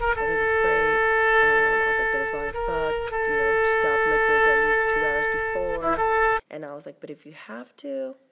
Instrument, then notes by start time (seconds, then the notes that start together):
oboe
0.00 A#4
0.16 A4
2.54 A#4
3.11 A4
5.81 E4
5.96 A4